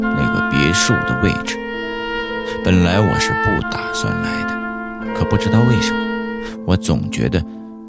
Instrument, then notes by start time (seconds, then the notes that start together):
oboe
0.01 F4
1.44 A#4
2.90 A4
3.61 F4
5.06 A#4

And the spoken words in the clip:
那个别墅的位置。本来我是不打算来的，可不知道为什么，我总觉得